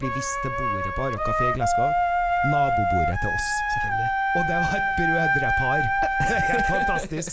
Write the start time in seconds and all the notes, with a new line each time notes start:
0.01 C#5
1.17 D#5
1.59 F5
3.12 G#5
3.90 G5